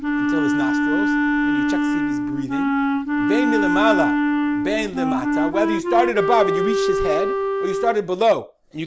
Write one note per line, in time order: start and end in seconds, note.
0.00 2.45 D4
2.45 3.04 C#4
3.04 4.88 D4
4.92 5.20 C4
5.20 5.50 D4
5.50 5.81 E4
5.82 6.12 F4
6.13 7.96 G4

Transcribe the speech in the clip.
until his nostrils. I mean, you check to see if he's breathing. Bein milimala, bein limata. Whether you started above and you reached his head, or you started below and you